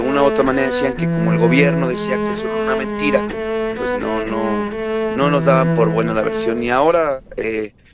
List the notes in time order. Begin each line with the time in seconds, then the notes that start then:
0.00 A3
0.49 B3
0.97 E3
1.90 G#3
2.37 A3
2.82 G#3
3.32 A3
3.76 B3
4.03 A3
4.29 G#3
4.71 A3
5.20 E3
6.16 A3